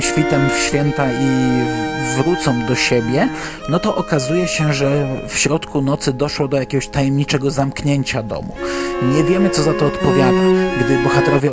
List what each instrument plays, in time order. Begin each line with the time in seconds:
0.00 cello D4, viola F4, violin A#4 F5
0.69 viola D#4, cello D#4, violin G5
2.86 cello D#3
3.57 cello G#3, violin C5 D#5
5.35 violin G#5
8.55 cello C#4, viola F4, violin C#5
8.90 cello C4
9.28 cello A#3
9.60 cello G#3
9.99 cello F#3, viola F#4, violin A#5
10.55 violin G#5
10.69 cello C#4, viola F4
11.08 violin B4